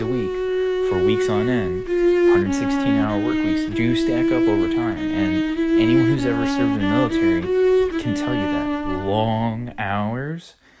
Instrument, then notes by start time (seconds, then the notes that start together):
viola
0.00 F#4
1.86 F4
2.45 C#4
3.07 D#4
3.72 E4
4.96 D#4
5.56 E4
6.17 C#4
6.79 D4
7.09 E4
7.43 F#4
7.90 E4
8.02 D4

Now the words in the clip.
a week, for weeks on end. 116 hour work weeks do stack up over time, and anyone who's ever served in the military can tell you that long hours